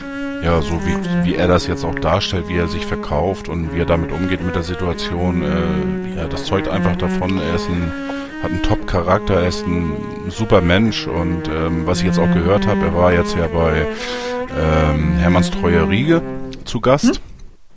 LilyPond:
\new Staff \with { instrumentName = "cello" } { \time 4/4 \tempo 4 = 116 cis'4 gis8 g8 f8 dis8 cis4 | gis2. cis4 | cis'8 b8 ais8 gis8 fis2 | cis8 dis8 f8 fis8 gis4 cis'4 |
dis'4 gis2. | ais4 dis2 f4 | g4 gis4 a4 b4 | c'4 f4 g4 c4 | }